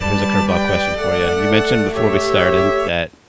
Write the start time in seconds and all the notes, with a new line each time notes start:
0.00 G3 B4 D5 A5
0.48 G5
0.94 A3 A4 F#5
1.92 G4 C#5 E5